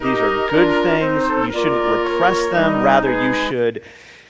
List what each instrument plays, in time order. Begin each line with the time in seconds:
0.00 bassoon D#4, clarinet G4, oboe A#4, flute D#5
0.48 bassoon D4, clarinet F4, flute A#4
0.99 bassoon C4, clarinet D#4, flute C5
1.28 oboe A4
1.48 bassoon A#3, clarinet F4, oboe A#4, flute D5
2.03 flute C#5
2.51 bassoon G3, clarinet D#4, flute D#5
3.02 bassoon G#3, oboe G#4, flute B4